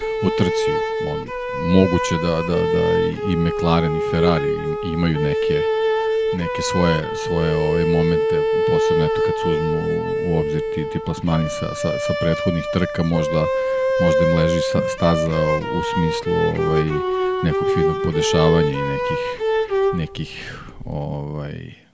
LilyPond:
\new Staff \with { instrumentName = "violin" } { \time 4/4 \tempo 4 = 96 a'2 b'2 | a'4 gis'2.~ | gis'16 a'2 b'4 a'8.~ | a'1~ |
a'2 d''2~ | d''4 c''2. | d''8 c''8 ais'4 a'8 g'8 fis'4 | g'4 a'4 b'4 a'8 g'8 | }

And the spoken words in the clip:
u trci. On, moguće da, da, da i, i McLaren i Ferrari im- imaju neke neke svoje svoje ove momente posebno eto kad se uzmu u obzir ti, ti plasmani sa, sa, sa prethodnih trka možda možda im leži staza u, smislu ovaj nekog fitnog podešavanja i nekih nekih ovaj